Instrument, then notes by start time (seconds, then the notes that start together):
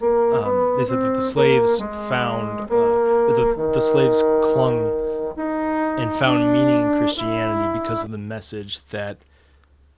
bassoon
0.00 A#3
0.42 B3
0.87 C4
1.35 A#3
1.78 G#3
2.69 A#3
3.55 D#3
5.36 D#4
6.24 D4
7.16 E4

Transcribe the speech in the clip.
Um, they said that the slaves found uh, the the slaves clung and found meaning in Christianity because of the message that